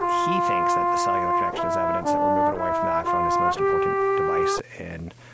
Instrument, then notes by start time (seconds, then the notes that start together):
trombone
0.00 F4
1.56 E4
2.03 D4
2.54 E4
3.05 F4
3.55 G4